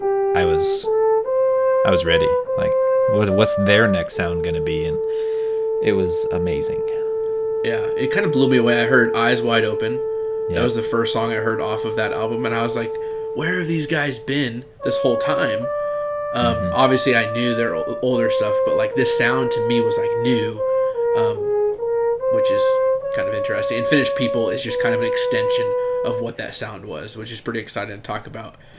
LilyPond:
\new Staff \with { instrumentName = "horn" } { \time 4/4 \tempo 4 = 73 g'4 a'8 c''4 b'8 c''4 | d''4 a'2.~ | a'1~ | a'1~ |
a'2 cis''4 d''4~ | d''2 c''4 ais'4~ | ais'4 c''8 ais'8 gis'8 ais'8 c''4 | cis''2 b'2 | }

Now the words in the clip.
I was I was ready. Like, what what's their next sound gonna be? And it was amazing. yeah. It kind of blew me away. I heard Eyes Wide Open. Yeah. That was the first song I heard off of that album, and I was like, "Where have these guys been this whole time?" Um, Mm-hmm. Obviously, I knew their older stuff, but like this sound to me was like new, um, which is kind of interesting. And Finnish People is just kind of an extension of what that sound was, which is pretty exciting to talk about.